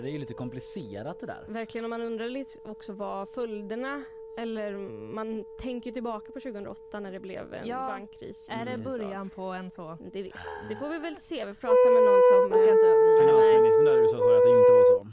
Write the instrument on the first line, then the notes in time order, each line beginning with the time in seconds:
horn
0.00 A4
11.66 B4
12.50 A4
14.17 B4